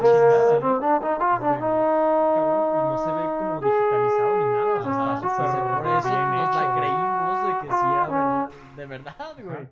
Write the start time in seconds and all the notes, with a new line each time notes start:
0.00 A#3
0.60 C4
0.80 D4
1.02 D#4
1.19 F4
1.40 D4
1.59 D#4
3.61 G#4
4.83 C#4
5.22 F#4
5.83 F4
6.04 F#4
7.70 F4
8.08 C#4